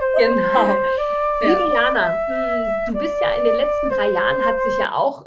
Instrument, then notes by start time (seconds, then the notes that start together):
flute
0.00 C5
0.97 D5
1.94 E5
2.93 D5
3.90 C5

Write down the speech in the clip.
Genau. Ja. Liebe Jana, hm, du bist ja in den letzten drei Jahren, hat sich ja auch